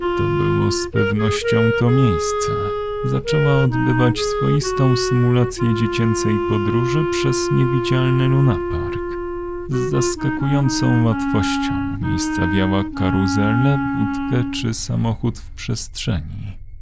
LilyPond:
\new Staff \with { instrumentName = "clarinet" } { \time 4/4 \tempo 4 = 130 f'2 ais'8 gis'8 ais'4 | gis'2. ais'4 | dis'4 gis'4 fis'2 | f'1~ |
f'1~ | f'4 fis'8 f'8 dis'8 cis'8 dis'4 | cis'2 dis'2 | cis'1 | }